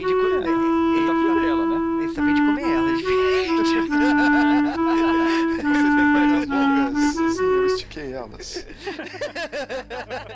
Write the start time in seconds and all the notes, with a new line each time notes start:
0.00 F#4
0.43 E4
2.15 D4
2.59 E4
3.02 F#4
3.45 E4
3.87 D4
4.73 E4
5.60 D4
6.46 C#4
6.90 D4
7.13 E4
7.34 F#4